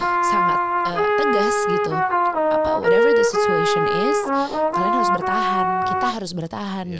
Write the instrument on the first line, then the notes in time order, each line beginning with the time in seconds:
trombone
0.00 F4
0.95 G#4
1.90 F#4
2.10 F4
2.34 D#4
2.83 A#4
3.33 G#4
4.25 C#4
4.52 D#4
4.72 F4
5.20 F#4